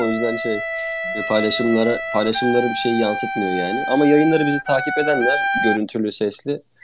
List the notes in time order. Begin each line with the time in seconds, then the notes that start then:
0.00 E5
2.33 G5
4.65 F#5
5.21 G5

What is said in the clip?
O yüzden şey paylaşımlara paylaşımlarım şeyi yansıtmıyor yani. Ama yayınları bizi takip edenler görüntülü sesli